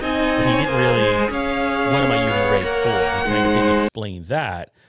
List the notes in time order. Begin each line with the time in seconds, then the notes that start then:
0.00 C4 D#4 D#5 G#5
0.50 C#5
0.65 A#3 G#4 C5
0.96 G#3
1.29 C#4 C#5 F5
2.28 B3
2.62 A#3 A#4 F#5
3.25 G#3 D#4 C5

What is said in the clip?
but he didn't really what am I using Ray for? He kind of didn't explain that.